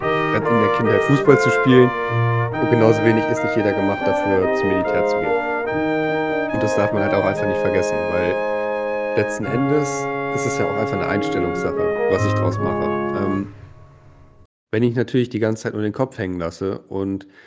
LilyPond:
<<
  \new Staff \with { instrumentName = "trumpet" } { \time 4/4 \tempo 4 = 143 dis''4 d''4 dis''4 f''4 | d''2 g''2 | f''8 g''2 dis''4 f''8~ | f''4. g''2 gis''8~ |
gis''8 g''4 gis''2~ gis''8~ | gis''2~ gis''8 f''4.~ | f''1 | dis''4.~ dis''16 cis''2~ cis''16 | }
  \new Staff \with { instrumentName = "horn" } { \time 4/4 ais'2. c''4 | ais'1~ | ais'4. d''4 g'4 c''8~ | c''8 ais'2. c''8~ |
c''8 cis''4 c''2~ c''8~ | c''2~ c''8 gis'4.~ | gis'1~ | gis'4. fis'8 f'2 | }
  \new Staff \with { instrumentName = "trombone" } { \time 4/4 g'4 f'4 g'4 f'4~ | f'2 dis'2~ | dis'4. d'4 dis'4.~ | dis'8 d'4 dis'2~ dis'8~ |
dis'1~ | dis'2~ dis'8 cis'4.~ | cis'1~ | cis'8 ais8 c'4 gis2 | }
  \new Staff \with { instrumentName = "tuba" } { \time 4/4 dis4 ais4 a8 g8 a4 | ais4 ais,4 dis4 dis'4~ | dis'4 d'8 c'8 b8 c'8 ais8 gis8~ | gis8 ais4 dis4 dis'8 d'8 c'8 |
ais8 dis4 gis2~ gis8~ | gis2~ gis8 cis4.~ | cis2~ cis8 dis8 f8 fis8 | gis4 gis,4 cis2 | }
>>